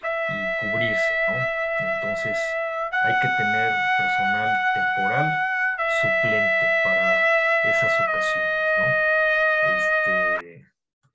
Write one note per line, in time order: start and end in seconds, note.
0.03 2.91 E5
2.92 5.77 F#5
5.77 8.07 E5
8.07 10.38 D#5